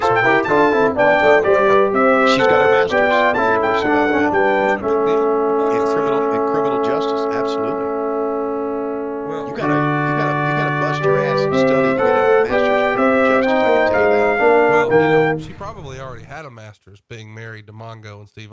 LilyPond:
<<
  \new Staff \with { instrumentName = "trumpet" } { \time 4/4 \tempo 4 = 125 a''16 g''8. a''4 g''4 d''4 | e''4 fis''4 g''4 a''8 g''8 | fis''4 g''4 e''2~ | e''1~ |
e''1 | d''1 | e''4 fis''4 g''4 e''4 | g''4 f''2 g''4 | }
  \new Staff \with { instrumentName = "horn" } { \time 4/4 c''8 ais'8 a'4 d''4 c''8 b'8 | c''2 d''4 a'4~ | a'4 b'4 a'2~ | a'1~ |
a'1~ | a'2. b'4 | c''2 d''4 c''4~ | c''2 ais'2 | }
  \new Staff \with { instrumentName = "trombone" } { \time 4/4 a'8 g'8 f'8 e'8 d'4 g'4~ | g'4 a'4 g'8 f'8 e'4 | d'8 cis'16 d'4~ d'16 cis'2~ | cis'1~ |
cis'1 | fis'2. g'4~ | g'4 a'4 g'2 | dis'2 d'4 ais4 | }
  \new Staff \with { instrumentName = "tuba" } { \time 4/4 f'8 e'8 d'8 c'8 b8 a8 g4 | c'4 b8 a8 b4 cis'4 | d'4 g4 a2~ | a1~ |
a1 | d2. g4 | c'4 b8 a8 b4 c'4~ | c'8 ais8 gis4 ais4 dis4 | }
>>